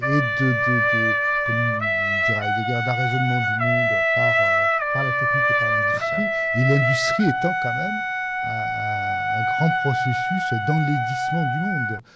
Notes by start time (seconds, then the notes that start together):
0.01 D5
1.80 E5
2.41 F#5
3.59 E5
4.79 D5
6.00 E5
7.19 F#5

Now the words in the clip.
et de, de, de- comme on dirait Heidegger, d'un raisonnement du monde par, euh, par la technique et par l'industrie, et l'industrie étant quand même un, un- un grand processus d'enlaidissement du monde.